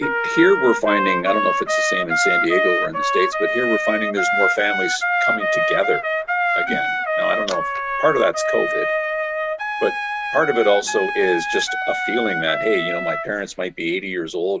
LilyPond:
\new Staff \with { instrumentName = "trumpet" } { \time 4/4 \tempo 4 = 144 ais'2 c''4 cis''4 | dis''4 f''4 dis''4 cis''4 | dis''2 f''4 fis''4 | f''4 dis''4 f''8 dis''8 f''4 |
fis''4 dis''4 cis''2 | dis''2. gis''4~ | gis''4 fis''4 gis''2 | fis''2 e''2 | }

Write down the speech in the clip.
here we're finding, I don't know if it's the same in San Diego or in the States, but here we're finding there's more families coming together again. Now, I don't know if part of that's COVID, but part of it also is just a feeling that, hey, you know, my parents might be 80 years old